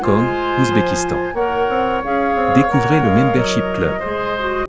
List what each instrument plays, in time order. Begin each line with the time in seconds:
0.00 bassoon G#3, clarinet F4, oboe C5, flute G#5
0.68 bassoon F3
1.33 bassoon A#3, clarinet A#4, oboe C#5, flute F#5
1.69 bassoon C4
2.04 bassoon C#4, clarinet G#4, flute F5
2.34 bassoon C4
2.67 bassoon A#3, clarinet A#4, flute F#5
3.02 bassoon G#3, flute F5
3.34 bassoon F#3, flute D#5
3.99 bassoon G#3, clarinet G#4, oboe C5
4.39 clarinet F#4